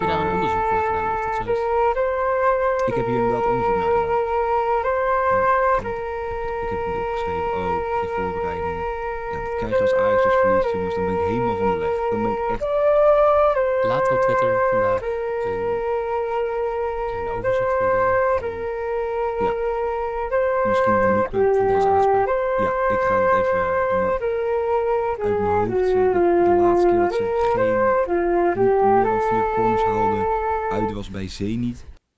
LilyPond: \new Staff \with { instrumentName = "flute" } { \time 4/4 \tempo 4 = 62 a'4. ais'8 c''4 ais'4~ | ais'4 c''4 ais'2~ | ais'2 c''4 ais'4~ | ais'4 d''4 c''4. ais'8~ |
ais'2 c''4 ais'4~ | ais'4 c''4 g'4 c''4~ | c''4 ais'4 gis'8 fis'8 f'4 | ais'8 c''8 f'8 g'8 a'2 | }